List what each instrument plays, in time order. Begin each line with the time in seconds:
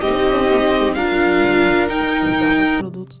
0.00 cello C4, viola D#4, violin G4 D#5
0.94 cello D4, viola F4, violin A#4 F5
1.88 viola D#4, cello D#4, violin G5